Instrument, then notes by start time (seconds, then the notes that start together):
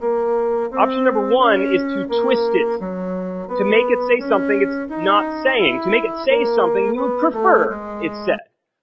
bassoon
0.00 A#3
0.70 C4
1.38 C#4
2.09 A#3
2.79 F#3
3.48 B3
4.18 C#4
4.88 D#4
5.58 E4
6.29 A#3
6.95 B3
7.33 A3
7.69 G#3